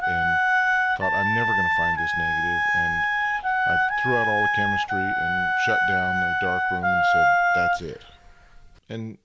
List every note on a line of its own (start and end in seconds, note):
0.00 0.97 F#5
0.99 1.96 A5
1.96 3.41 G#5
3.42 3.89 F#5
3.89 4.86 G#5
4.88 6.80 F#5
6.80 7.77 F5